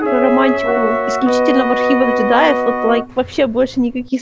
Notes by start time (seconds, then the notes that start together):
0.00 C#4 G#4 C#5 E5
0.63 A#3 F#4
1.23 B3 B4 D#5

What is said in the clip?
про романтику исключительно в архивах джедаев, вот, like, вообще больше никаких